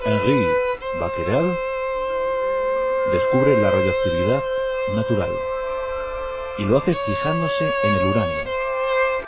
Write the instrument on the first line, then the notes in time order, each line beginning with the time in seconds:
violin
0.00 B4
0.80 C5
6.91 C#5
8.45 C5